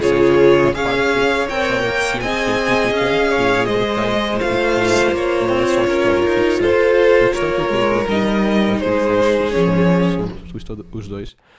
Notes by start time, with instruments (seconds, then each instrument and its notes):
0.00 cello C#3, viola F4, violin G#4 C#5
0.74 cello C#4, viola G#4, violin C#5 F5
1.49 cello C4, viola A#4, violin G5
1.82 cello A#3
2.20 cello C4, viola G#4, violin D#5 G#5
2.91 cello C#4, violin F5
3.30 violin C#5
3.65 cello G#3, violin C5 D#5
4.39 cello A3, viola F4, violin F5
5.12 cello A#3, violin C#5
5.48 cello C4
5.86 cello C#4, violin A#4
6.25 cello D#4
6.59 cello F4, violin A4 C5
7.32 cello A#3, violin A#4 C#5
7.69 cello G#3
8.07 cello G3, viola D#4, violin D#5
8.79 cello G#3, violin G#4 C5
9.50 cello F3, viola C#4, violin C#5